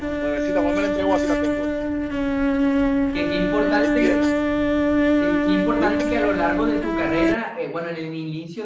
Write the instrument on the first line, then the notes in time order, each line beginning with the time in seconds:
cello
0.00 D4
2.10 C#4
3.13 D4
6.82 E4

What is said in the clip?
Nuevecita, cuando me la entrego así la tengo. Que qué importante. Eh, qué importante que a lo largo de tu carrera, eh, bueno, en el inicio